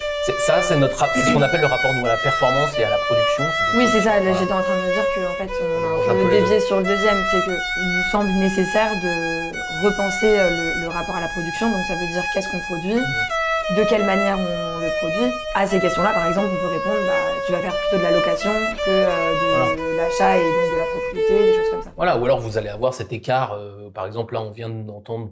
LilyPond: \new Staff \with { instrumentName = "violin" } { \time 4/4 \tempo 4 = 88 d''4. e''8 fis''4 e''4 | d''4 e''4 cis''2 | b'2 e''4 fis''4 | gis''2 fis''2 |
gis''2. fis''8 e''8 | dis''8 e''8 dis''2 e''4 | cis''2 d''4 e''8 d''8 | cis''4 b'2 a'4 | }